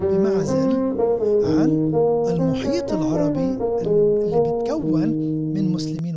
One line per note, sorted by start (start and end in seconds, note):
0.00 0.46 G3
0.47 0.95 C4
0.98 1.19 A#3
1.19 1.43 G#3
1.44 1.92 D#3
1.92 2.38 A#3
2.38 2.62 C4
2.64 2.88 C#4
2.88 3.12 D#4
3.14 3.35 D4
3.35 3.59 C4
3.59 3.83 A#3
3.84 4.31 G#3
4.31 4.79 A#3
4.79 5.99 D#3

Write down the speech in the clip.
بمعزل عن المحيط العربي اللي بتكون من مسلمين